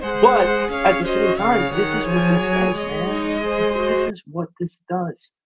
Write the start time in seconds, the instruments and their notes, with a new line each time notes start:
0.00 cello G#3, viola G#4, violin C5 F#5
0.69 cello C#4, violin C#5 F5
1.02 viola F#4, violin C5 D#5
1.36 cello C#3, viola G#4, violin C#5 F5
1.72 cello D#3, violin F#5
2.06 cello F3, violin G#5
2.40 cello F#3
2.71 cello G#3, violin D#5
3.07 viola D#4
3.40 viola G#4, violin C5
3.75 viola F#4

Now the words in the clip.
But at the same time, this is what this does, man. This is what this does.